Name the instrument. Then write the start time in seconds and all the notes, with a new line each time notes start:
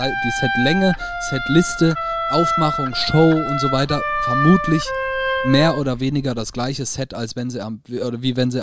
oboe
0.00 G5
0.98 F5
1.94 E5
2.89 F5
3.35 E5
3.88 D5
4.85 C5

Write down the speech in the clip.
die Setlänge, Setliste, Aufmachung, Show und so weiter, vermutlich mehr oder weniger das gleiche Set, als wenn sie am, wie- oder wie wenn sie